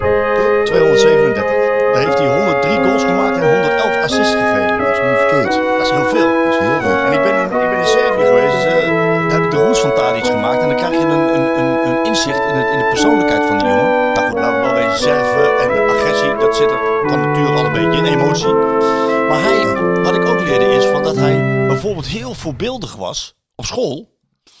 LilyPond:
<<
  \new Staff \with { instrumentName = "trumpet" } { \time 4/4 \tempo 4 = 88 dis''2. f''4~ | f''4 g''4 gis''4 e''4 | fis''4 gis''4 fis''8 e''8 dis''4 | e''2 fis''2 |
gis''2 a''4 fis''4 | g''4 fis''8 e''8 d''4 e''8 d''8 | cis''4 b'2 a'4 | e''4 d''2 e''4 | }
  \new Staff \with { instrumentName = "horn" } { \time 4/4 c''4 ais'4 c''4 cis''4~ | cis''2 dis''4 cis''4 | b'2 cis''4 b'4~ | b'4 a'8 gis'8 cis''4 b'4~ |
b'2 a'2 | b'4 cis''4 b'2 | a'2 gis'4 e'4~ | e'4 a'4 g'2 | }
  \new Staff \with { instrumentName = "trombone" } { \time 4/4 gis'4 ais'4 gis'2~ | gis'4 ais'4 gis'2 | fis'4 e'4 cis'4 fis'4 | b4 e'2 dis'4 |
e'2. d'4~ | d'4 cis'4 fis'4 e'4~ | e'4 fis'4 e'8 d'8 c'4~ | c'2 b4 g4 | }
  \new Staff \with { instrumentName = "tuba" } { \time 4/4 gis4 g4 gis4 cis'4 | c'4 ais4 c'4 cis'4 | dis'4 e'4 ais4 b8 a8 | gis8 fis8 e4 a4 b4 |
e'2 cis'4 d'4 | b4 ais4 b8 a8 gis4 | a4 d4 e4 a4~ | a8 g8 f4 g4 c4 | }
>>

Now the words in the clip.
Hoeveel? 237. Daar heeft hij 103 goals gemaakt en 111 assists gegeven. Dat is niet verkeerd. Dat is heel veel. Dat is heel veel. En ik ben in, ik ben in Servië geweest, dus, eh, daar heb ik de roots van Tadic gemaakt. En dan krijg je een, een, een, een inzicht in, het, in de persoonlijkheid van die jongen. Nou goed, laten we wel wezen, Serven en agressie, dat zit er van nature al een beetje in, emotie. Maar hij, Ja. wat ik ook leerde is van dat hij bijvoorbeeld heel voorbeeldig was op school.